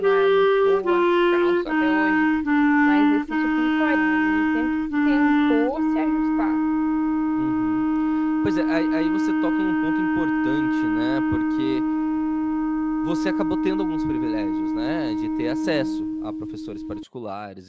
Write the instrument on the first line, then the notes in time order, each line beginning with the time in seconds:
clarinet
0.00 G4
0.83 F4
1.65 D#4
2.43 D4
3.28 D#4
4.89 D4
5.70 D#4